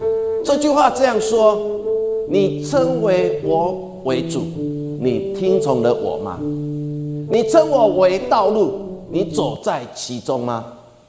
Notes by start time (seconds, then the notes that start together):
0.00 A3
0.45 D4
0.66 C#4
0.89 B3
1.12 A3
1.35 G#3
1.82 A3
2.27 D3
2.74 E3
3.16 A3
3.41 G3
3.62 F#3
4.07 E3
4.55 D3
5.03 G3
5.44 A3
6.36 D3
7.27 A3
7.71 D4
7.94 C#4
8.19 B3
8.40 A3
8.62 G3
8.84 F#3
9.10 E3
9.30 D3